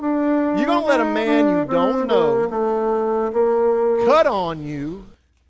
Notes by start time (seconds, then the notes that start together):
0.00 D4
0.84 D#4
1.25 D4
1.67 C4
2.07 A#3
2.49 A3
3.32 A#3